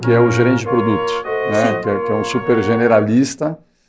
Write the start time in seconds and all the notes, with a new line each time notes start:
0.00 A#2 C#4 F4 A#4
0.62 A#3 F4 A#4 C#5
1.23 A3 F#4 C5 D#5
1.83 A#3 F4 A#4 C#5
2.45 F#4